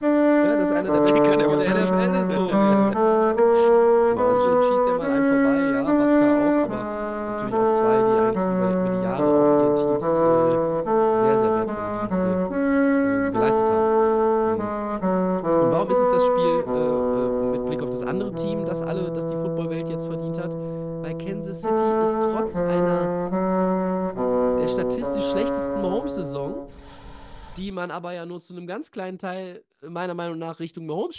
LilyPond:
\new Staff \with { instrumentName = "bassoon" } { \time 4/4 \tempo 4 = 72 d'4 d4 fis4 g8 a8 | ais4 b4 cis'4 d'4 | gis4 a4 fis4 d4 | e4 a4 gis8 fis8 cis'4 |
a4. gis8 fis8 e8 b4 | b,2 e2~ | e2 a4 f4 | fis4 b,4 cis2 | }